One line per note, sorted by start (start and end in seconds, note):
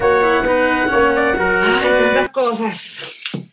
0.00 0.41 A#3
0.00 0.22 F#4
0.00 0.46 C#5
0.00 1.80 F#5
0.22 0.44 E4
0.41 0.87 B3
0.41 0.87 D#4
0.41 0.90 B4
0.87 1.38 A#3
0.87 1.33 C#4
0.87 1.13 C#5
1.15 1.38 D5
1.37 1.81 F#3
1.37 2.27 F#4
1.37 1.83 A#4
1.80 2.26 B3
1.80 2.27 B4
1.80 2.26 D5